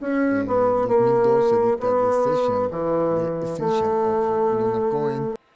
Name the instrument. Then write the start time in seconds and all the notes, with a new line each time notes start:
bassoon
0.00 C#4
0.47 B3
0.88 A#3
1.79 B3
2.70 E3
3.59 A3